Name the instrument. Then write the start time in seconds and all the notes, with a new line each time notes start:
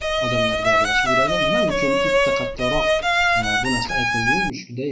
violin
0.01 D#5
0.64 E5
0.85 F#5
1.06 E5
1.27 D#5
1.69 C#5
2.58 D#5
3.01 F5
3.43 F#5
3.64 A#5
3.88 G#5